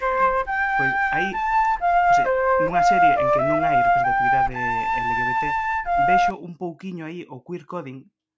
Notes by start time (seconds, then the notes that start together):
0.00 C5
0.46 G5
1.32 A5
1.80 F5
2.24 C5
2.71 F5
3.16 D5
3.38 E5
3.59 F5
4.03 G5
4.53 A5
5.85 F5